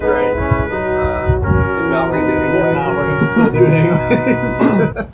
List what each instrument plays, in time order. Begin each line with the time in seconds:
0.00 tuba G#3, trombone B3, horn D#4, trumpet B4
0.33 trombone C#4, horn E4
0.70 tuba F#3, trombone D#4, horn F#4
1.43 trombone C#4, trumpet A#4
1.77 tuba E3
2.08 tuba D#3, trombone D#4, trumpet B4
2.48 tuba E3
2.81 tuba F#3, trombone C#4, trumpet A#4
3.51 tuba B2, trombone D#4, trumpet B4